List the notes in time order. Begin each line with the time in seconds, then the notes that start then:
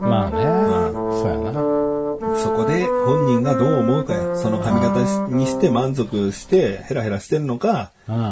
0.00 G3
0.30 A3
0.91 A2
1.52 D3
2.20 A3
2.79 B3
3.42 C4
4.08 F3
4.67 G3
5.29 C3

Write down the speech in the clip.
まあね。んそうやな。そこで本人がどう思うかや。その髪型にして満足してヘラヘラしてんのか、うん。